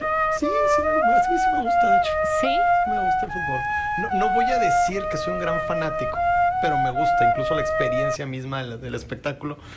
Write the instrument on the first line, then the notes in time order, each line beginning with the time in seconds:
flute
0.00 D#5
0.41 D5
0.82 D#5
1.02 F5
1.22 F#5
1.63 F5
2.03 D#5
2.44 F5
2.84 F#5
3.28 G#5
4.08 F#5
4.49 F5
4.91 D#5
6.13 F5
6.50 F#5
6.94 F5
7.34 D#5